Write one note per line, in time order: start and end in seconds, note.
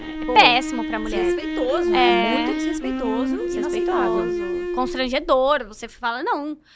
0.00 1.11 D#4
1.11 1.38 F4
1.38 1.66 D#4
1.71 2.24 F4
2.24 2.80 D#4
2.81 3.37 C4
3.37 5.06 F4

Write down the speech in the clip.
É, é Pô, péssimo pra mulher. Desrespeitoso, né? É. Muito desrespeitoso, inaceitável. Desrespeitoso, constrangedor. Você fala, não,